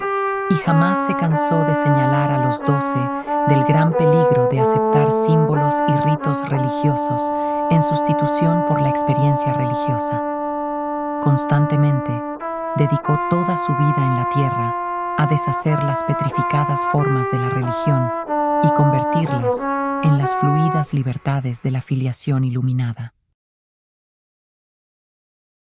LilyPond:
\new Staff \with { instrumentName = "trombone" } { \time 4/4 \tempo 4 = 92 g'4 cis'4 d'2 | cis'4 d'4 b4 a4~ | a8 d'4 cis'8 d'2~ | d'1~ |
d'2. e'4 | f'1 | e'4 f'4 g'4 e'4 | d'4. cis'16 b16 cis'4 fis'4 | }